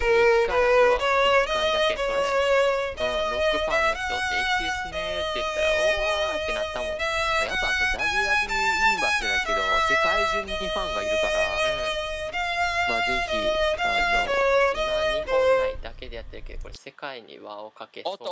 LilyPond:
\new Staff \with { instrumentName = "violin" } { \time 4/4 \tempo 4 = 122 ais'4 b'4 cis''4 dis''4 | cis''2 dis''4. e''8 | fis''2 dis''2~ | dis''2~ dis''16 e''4 fis''8.~ |
fis''16 gis''4 a''4 gis''8 fis''8 e''8.~ | e''4~ e''16 dis''2~ dis''8.~ | dis''4 f''2 dis''4 | f''4 cis''4 dis''4 c''4 | }